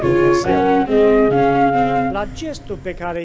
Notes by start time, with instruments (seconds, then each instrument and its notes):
0.00 tuba C#3, viola F4, horn G#4, flute C#5
0.43 tuba F#3, viola C#4, horn A#4, flute F#5
0.85 tuba G#3, viola C4, horn G#4, flute D#5
1.29 tuba C#3, viola C#4, flute F5
1.72 viola C4